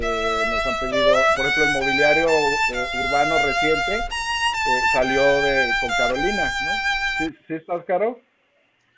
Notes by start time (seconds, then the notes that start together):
0.01 E5
0.92 D5
1.14 E5
1.36 F#5
1.81 G5
2.27 A5
2.73 F5
4.10 A#5
4.53 A5
5.01 G5
5.88 F5
6.14 G5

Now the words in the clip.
nos han pedido, por ejemplo, el mobiliario urbano reciente salió de con Carolina, ¿no? ¿Sí, sí estás, Caro?